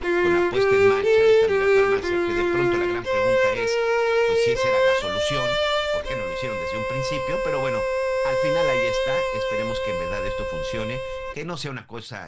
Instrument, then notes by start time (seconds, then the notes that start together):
violin
0.03 F4
0.53 G4
1.03 A4
1.48 G4
2.02 F4
3.05 C5
3.55 A#4
4.55 C5
5.01 D5
6.05 C5